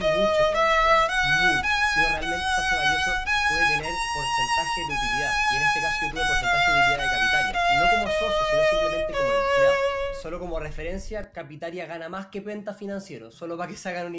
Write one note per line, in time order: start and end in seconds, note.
0.00 0.54 D#5
0.54 1.08 E5
1.08 1.63 F#5
1.63 2.17 G#5
2.21 3.25 F#5
3.25 3.80 G#5
3.83 4.89 A#5
4.89 6.11 G#5
6.15 6.43 F#5
6.43 6.97 F5
6.98 7.53 F#5
7.53 8.05 F5
8.05 9.13 D#5
9.13 10.22 C#5